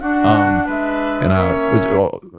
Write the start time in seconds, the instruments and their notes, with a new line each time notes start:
0.00 bassoon D4, clarinet D4, oboe F#4, flute F#5
0.66 bassoon G#3, oboe B4, flute E5
1.32 bassoon A#3, clarinet C#4, oboe C#5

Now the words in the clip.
um and uh was well,